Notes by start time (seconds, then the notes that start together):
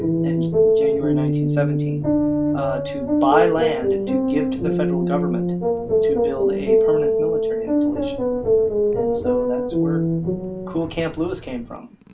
0.00 E3
0.52 A3
1.00 D3
2.03 D4
2.56 C#4
3.07 D4
3.30 A3
3.58 A#3
3.82 G3
4.07 C4
4.61 F3
5.61 A#3
5.89 A3
6.15 A#3
6.38 G3
6.65 A3
7.67 D4
7.95 C#4
8.18 B3
8.44 A3
8.69 G#3
8.95 A#3
9.24 B3
9.71 E3
10.25 F#3